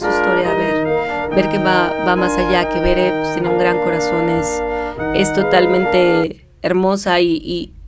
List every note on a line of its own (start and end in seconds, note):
0.00 0.40 G#3
0.00 0.45 D4
0.00 0.40 F4
0.00 0.42 A#4
0.42 0.65 G3
0.42 1.08 D#4
0.42 5.39 A#4
0.42 0.85 D#5
0.65 0.86 D#3
0.85 1.27 A#3
0.85 1.28 F5
1.08 1.29 D4
1.27 1.70 D#3
1.27 2.16 D#4
1.27 2.15 G5
1.72 2.15 D#4
2.15 2.60 D4
2.15 2.56 F4
2.15 2.58 G#5
2.56 3.43 D#4
2.56 2.99 D#4
2.56 3.43 G5
2.99 3.42 D#3
3.43 4.96 A#3
3.43 4.96 D4
3.43 4.94 F5
4.96 5.37 D#3
4.96 5.82 D#4
4.96 5.40 F#5
5.37 5.80 G#3
5.37 5.81 B4
5.37 6.24 F5
5.81 6.24 A#3
5.81 6.24 D4
5.81 6.02 A#4
6.04 6.24 G#4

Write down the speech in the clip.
su historia ver ver que va va más allá que Bere pues, tiene un gran corazón es es totalmente hermosa y, y